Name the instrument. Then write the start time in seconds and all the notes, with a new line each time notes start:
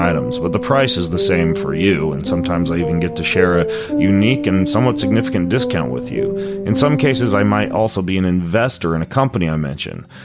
tuba
0.00 B3
1.13 G3
2.25 C4
2.79 A#3
3.32 A3
3.88 D4
5.01 C4
5.56 B3
6.14 G3
6.70 C4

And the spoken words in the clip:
items, but the price is the same for you, and sometimes I even get to share a unique and somewhat significant discount with you. In some cases, I might also be an investor in a company I mention.